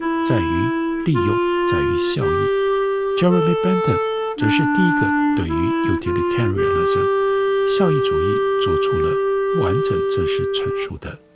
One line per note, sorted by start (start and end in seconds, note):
0.00 1.08 E4
1.12 2.18 F4
2.18 3.27 G4
3.27 4.36 A4
4.36 5.45 D4
5.45 6.00 E4
6.02 6.54 F4
6.54 10.90 G4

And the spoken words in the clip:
在于利用，在于效益。Jeremy Bentham 则是第一个对于 utilitarianism 效益主义做出了完整正式陈述的